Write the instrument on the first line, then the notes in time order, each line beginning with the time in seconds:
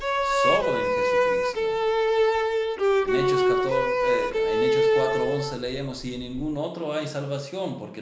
violin
0.00 C#5
0.60 B4
1.54 A4
2.78 G4
3.08 F#4
3.69 B4
4.32 A4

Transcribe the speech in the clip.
solo en Jesucristo. En Hechos, 14, eh, en Hechos 4.11 leemos, y en ningún otro hay salvación, porque